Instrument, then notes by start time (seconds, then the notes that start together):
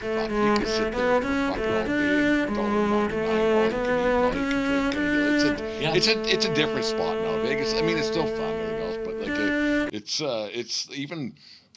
cello
0.01 A3
0.29 G#3
0.64 A3
0.93 B3
1.22 C#4
1.57 A3
1.86 D4
2.48 G#3
3.10 A3
3.71 B3
4.33 C#4
4.93 D4
5.57 A3
9.26 D4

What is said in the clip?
fuck, you could sit there for fucking all day and dollar ninety nine, all you can eat and all you can drink, kind of deal. It's a, yeah. it's a, it's a different spot now. Vegas. I mean, it's still fun and everything else, but like, a, it's, uh, it's even.